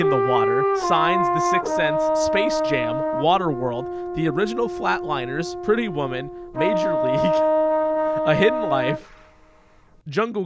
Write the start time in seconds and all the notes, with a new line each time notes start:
0.00 G4
0.81 F4
1.65 D#4
3.25 F4
6.54 D#4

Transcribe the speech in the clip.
in the Water, Signs, The Sixth Sense, Space Jam, Waterworld, the original Flatliners, Pretty Woman, Major League, A Hidden Life, Jungle